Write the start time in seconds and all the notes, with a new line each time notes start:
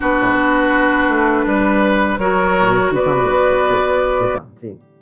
0.00 B3 D4 F#4 B4
1.08 A3
1.46 G3 B4
2.18 F#3 F#4 A#4 C#5
2.93 B3 B4 D5